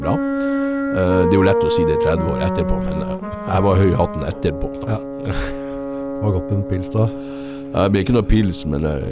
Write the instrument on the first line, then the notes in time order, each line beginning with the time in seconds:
bassoon
0.00 C#4
1.07 A#3
2.14 F#3
3.20 G#3
4.29 C#3